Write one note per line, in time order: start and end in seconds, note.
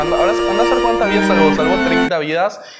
0.00 1.02 A#3
0.00 1.05 F4
0.00 1.04 D5
0.00 1.01 A#5
1.01 1.55 G3
1.01 1.31 D#4
1.01 1.57 A#4
1.01 1.54 G5
1.31 1.56 D4
1.56 2.09 A3
1.56 2.09 C4
1.56 2.09 A4
1.56 2.09 F#5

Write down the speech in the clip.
Ahora anda a saber cuántas vidas salvó. Salvó 30 vidas.